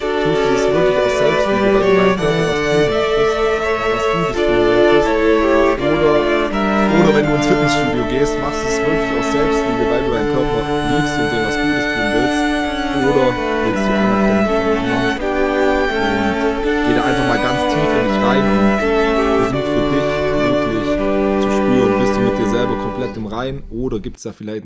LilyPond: <<
  \new Staff \with { instrumentName = "violin" } { \time 4/4 \tempo 4 = 83 d''2. fis''4 | e''2 d''4 cis''4 | d''4 e''8 f''16 g''16 f''4 e''4~ | e''2 fis''2~ |
fis''2. e''4~ | e''8 fis''8 g''2 fis''4~ | fis''4 e''2 d''4~ | d''4 b'2. | }
  \new Staff \with { instrumentName = "violin" } { \time 4/4 a'4 b'4. cis''8 d''4~ | d''4 cis''4 a'4. g'8 | f'4 ais'4 a'2~ | a'1~ |
a'2 b'2 | a'4 g'4 a'2 | b'2 a'8 g'8 fis'4~ | fis'4 g'2. | }
  \new Staff \with { instrumentName = "viola" } { \time 4/4 fis'2 g'4 a'4~ | a'2 f'4 e'4 | d'1 | cis'2 d'2~ |
d'1 | cis'4 d'4 a4 d'4~ | d'2 cis'4 d'4~ | d'1 | }
  \new Staff \with { instrumentName = "cello" } { \time 4/4 d'8 cis'8 b8 a8 g8 fis8 e8 d8 | a2 d'4 a4 | ais8 a8 g4 d4 a4~ | a2 d2 |
d'4. cis'8 b8 a8 g4 | a4 b4 cis'4 d'8 cis'8 | b8 a8 g4 a4 d4~ | d4 g2. | }
>>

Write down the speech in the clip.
tust du das wirklich aus Selbstliebe, weil du deinem Körper was tun möchtest, äh, was Gutes tun möchtest. Oder, oder wenn du ins Fitnessstudio gehst, machst du es wirklich aus Selbstliebe, weil du deinen Körper liebst und dem was Gutes tun willst. Oder willst du Anerkennung von anderen? Und geh da einfach mal ganz tief in dich rein und versuch für dich wirklich zu spüren, bist du mit dir selber komplett im Rein oder gibt es da vielleicht